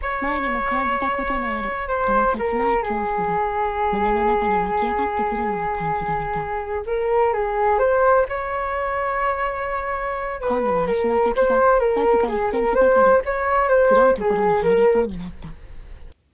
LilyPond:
\new Staff \with { instrumentName = "flute" } { \time 4/4 \tempo 4 = 127 cis''1 | c''4 ais'4 gis'2~ | gis'1~ | gis'2~ gis'8 ais'4 gis'8~ |
gis'8 c''4 cis''2~ cis''8~ | cis''2 b'4 ais'4 | c''4 ais'4 gis'8 ais'8 c''4 | cis''4 c''4 gis'4 ais'4 | }